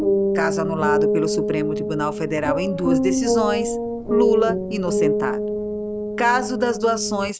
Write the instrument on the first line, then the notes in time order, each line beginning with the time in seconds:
tuba
0.00 G3
0.78 G#3
2.44 C#4
2.83 C4
3.24 A#3
4.07 G#3
4.46 F#3
4.85 G#3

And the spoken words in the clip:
Caso anulado pelo Supremo Tribunal Federal em duas decisões, Lula inocentado. Caso das doações